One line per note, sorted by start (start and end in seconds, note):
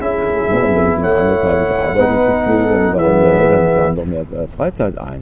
0.00 0.49 C#4
0.00 1.97 E4
0.00 0.99 G#4
0.00 0.99 E5
0.51 1.00 B3
0.99 1.98 A3
0.99 1.95 C#5
0.99 2.97 F#5
1.95 2.94 B3
1.95 2.97 D#4
1.95 2.45 B4
2.46 2.95 A4
2.94 3.92 E3
2.94 3.95 B3
2.94 3.94 G#4
2.94 3.96 E5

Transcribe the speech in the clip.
Genau. Ne? Und wenn ich den Eindruck habe, ich arbeite zu viel, dann sage ich mir, hey, dann plan doch mehr äh, Freizeit ein.